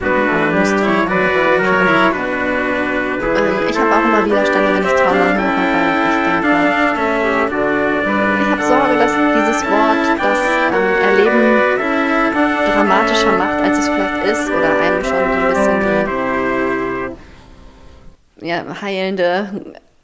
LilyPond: <<
  \new Staff \with { instrumentName = "trumpet" } { \time 4/4 \tempo 4 = 112 b'4. cis''8 d''4 cis''4 | b'2. c''4 | d''4 e''8 f''8 g''2 | f''4 e''4 d''2 |
fis''4. g''8 a''4 g''4 | fis''4 d''4 e''4 fis''4 | e''4 fis''2 d''4 | e''4 d''4 c''2 | }
  \new Staff \with { instrumentName = "trumpet" } { \time 4/4 fis'4 g'4 b'4 ais'4 | fis'2 gis'4 a'4 | g'2 a'2~ | a'4. g'8 fis'4 b'4 |
a'2. d''4 | cis''4 b'4 a'2~ | a'2. g'4~ | g'1 | }
  \new Staff \with { instrumentName = "cello" } { \time 4/4 d'4. e'8 fis'4. e'8 | d'2 e'2 | d'4 c'8 d'8 e'2 | d'4 cis'4 d'2~ |
d'2 e'4 d'8 e'8 | fis'2 e'4 d'4 | cis'4 d'2. | c'4. b8 e'2 | }
  \new Staff \with { instrumentName = "bassoon" } { \time 4/4 b8 a8 g4 fis8 e8 fis4 | b,2 e4 a4 | b4 c'4 cis'2 | d'4 a4 d4 g4 |
d4 d'4 cis'4 b4 | ais4 b4 cis'4 d'4 | a4 d'2 b4 | c'4 g4 c2 | }
>>